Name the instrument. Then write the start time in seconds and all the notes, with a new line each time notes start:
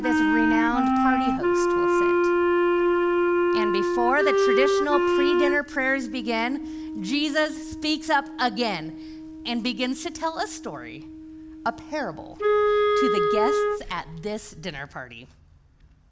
clarinet
0.00 D#4
0.71 C4
1.40 F4
4.17 G4
4.88 F4
5.57 D#4
12.39 G#4